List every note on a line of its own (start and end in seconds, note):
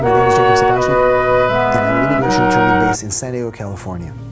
0.00 0.74 A#3
0.00 1.50 F#4
0.00 0.74 C#5
0.00 0.76 F#5
0.74 1.48 B3
0.74 2.21 B4
0.74 1.48 D#5
1.48 2.22 G#3
1.48 1.84 B3
1.48 2.21 E5
1.84 2.21 C#4
2.21 2.96 F#3
2.21 2.95 D#4
2.21 2.95 A#4
2.21 2.95 F#5